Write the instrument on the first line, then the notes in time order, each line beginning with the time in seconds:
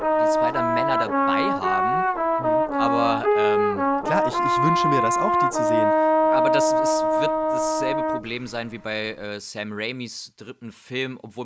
trombone
0.00 D#4
0.53 E4
1.07 C#4
1.62 F#4
2.16 E4
2.42 D#4
2.69 C#4
3.23 G#4
3.76 C#4
4.05 D#4
4.32 F4
5.53 D#4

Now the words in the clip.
die Spider-Männer dabei haben. Mhm. Aber ähm, klar, ich, ich wünsche mir das auch, die zu sehen. Aber das ist, wird dasselbe Problem sein wie bei äh, Sam Raimis dritten Film, obwohl